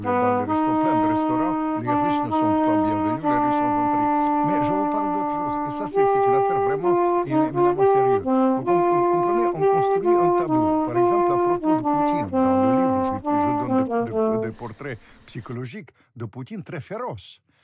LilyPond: \new Staff \with { instrumentName = "saxophone" } { \time 4/4 \tempo 4 = 132 b4 dis'2. | d'4 dis'2 d'4~ | d'1~ | d'4 g'2 f'4 |
dis'8 f'8 g'4 c'4 f'4~ | f'4 g'4 f'4 dis'4 | f'4. dis'8 d'4 c'4~ | c'4 d'4 c'8 ais8 a4 | }